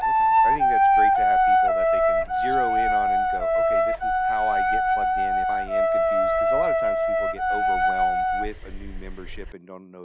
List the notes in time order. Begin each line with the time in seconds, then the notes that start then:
0.00 A5
0.59 G5
1.14 F#5
1.67 E5
2.27 F#5
3.39 E5
3.98 F#5
5.66 E5
7.35 F#5